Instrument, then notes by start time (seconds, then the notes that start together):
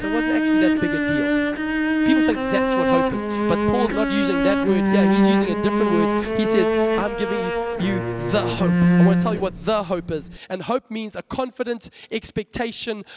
cello
0.00 D#4
0.77 D4
1.56 D#4
2.34 C4
3.12 G#3
3.91 C#4
4.67 G3
5.45 G#3
6.24 A3
7.01 A#3
7.81 A#2
8.57 F3